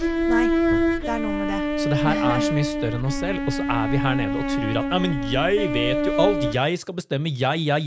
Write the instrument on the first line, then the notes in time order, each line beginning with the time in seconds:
viola
0.00 E4
1.02 D4
3.05 C#4
5.55 D4